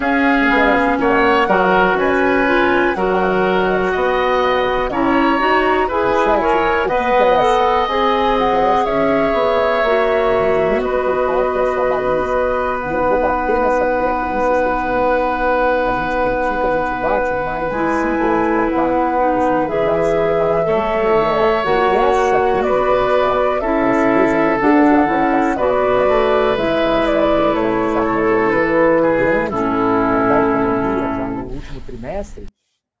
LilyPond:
<<
  \new Staff \with { instrumentName = "flute" } { \time 4/4 \tempo 4 = 61 f''4 fis''4 gis''4 fis''4~ | fis''4 ais''4 gis''4 fis''4 | gis''8 fis''8 e''2 dis''4~ | dis''4 fis''2.~ |
fis''2 gis''4 fis''4 | e''2 fis''4 d''4 | e''4 fis''4 d''4 e''8 d''8 | cis''4 b'4 a'2 | }
  \new Staff \with { instrumentName = "oboe" } { \time 4/4 gis'4 cis''8 ais'8 b'4 ais'4 | dis''4 cis''4 b'8 cis''8 dis''4~ | dis''4 cis''2 b'4~ | b'1~ |
b'1~ | b'4 cis''2 b'4 | a'2 b'2~ | b'8 a'4 gis'8 e'2 | }
  \new Staff \with { instrumentName = "clarinet" } { \time 4/4 cis'4. fis'4 f'8 fis'4~ | fis'4 e'8 fis'8 gis'8 ais'8 b'8 a'8 | gis'2 fis'2~ | fis'4 dis'2.~ |
dis'2 e'4. dis'8 | gis'4 a'4 fis'2 | e'4 d'8 e'8 fis'4 e'4~ | e'2 cis'2 | }
  \new Staff \with { instrumentName = "bassoon" } { \time 4/4 cis'8 b8 ais8 fis8 cis'4 fis4 | b4 cis'8 dis'8 e'4 b4 | c'4 cis'8 b8 ais4 b4~ | b1~ |
b2 gis8 a8 b4 | e4 a4 ais4 b4 | cis'4 d'8 cis'8 b8 a8 gis4 | a4 e4 a,2 | }
>>